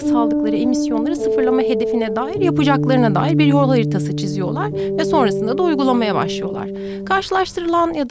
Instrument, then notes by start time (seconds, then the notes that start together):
tuba
0.00 D4
1.17 A3
2.35 D3
4.71 G3